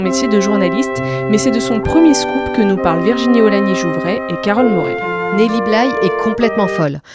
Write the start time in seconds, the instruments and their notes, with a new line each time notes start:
0.00 trombone C4, tuba C4, horn G4, trumpet E5
0.96 tuba C3
1.39 tuba C4
1.84 tuba B3, trombone D4, trumpet G5
2.75 tuba C4, trombone C4, trumpet D#5
4.56 tuba A3, horn F4, trumpet F5
5.00 tuba F3, trombone F4, horn A4
5.47 tuba A#3, horn A#4, trumpet D5
5.93 tuba A3
6.39 tuba G3, trombone G4, trumpet D#5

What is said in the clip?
métier de journaliste, mais c'est de son premier scoop que nous parlent Virginie Olagny-Jouvray et Carole Morel. Nelly Bly est complètement folle.